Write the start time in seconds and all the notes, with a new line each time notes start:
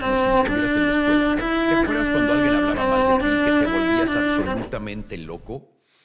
0.00 C4
0.48 D4
1.40 E4
1.86 D4
2.76 C4
3.20 D4
3.65 E4
4.07 D4
4.46 C4